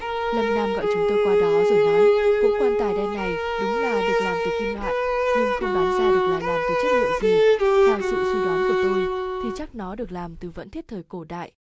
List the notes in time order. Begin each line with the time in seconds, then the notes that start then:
0.00 A#4
0.80 G#4
3.17 A#4
4.82 B4
5.60 F#4
6.40 B4
7.21 A4
7.59 G4
7.99 F#4